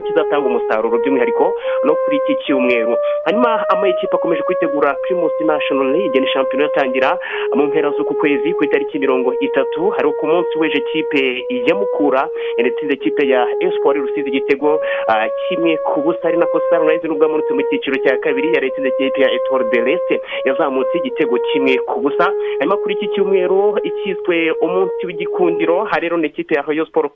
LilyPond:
\new Staff \with { instrumentName = "horn" } { \time 4/4 \tempo 4 = 74 gis'4 ais'4 c''4 d''4 | dis''4 cis''4 c''2~ | c''4 gis'2 ais'4~ | ais'2 b'4 ais'4 |
gis'2 cis''2 | c''4 ais'4 gis'8 ais'8 c''4~ | c''4 cis''8 c''8 ais'4 gis'4~ | gis'2 ais'4 gis'4 | }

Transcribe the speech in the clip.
kizatanga umusaruro by'umwihariko no kuri iki cyumweru. Hanyuma amayikipe akomeje kwitegura primus national league ni shampiyona yatangira mu mpera z'uku kwezi ku itariki mirongo itatu. Hari ku munsi w'ejo kipe ya mukura yanatsinze kipe ya espoir rusizi igitego ah, kimwe ku busa. Ari nako sunrise nubwo yamanutse mu cyiciro cya kabiri yari yatsinze kipe ya etoile de leste yazamutse igitego kimwe ku busa. Hanyuma kuri iki cyumweru ikiswe umunsi w'igikundiro hari rero n'ikipe ya royal sport